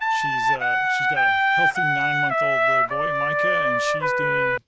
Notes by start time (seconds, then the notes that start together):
0.00 A5
0.59 F#5
1.15 G5
1.74 F#5
2.30 E5
2.89 D5
4.01 B4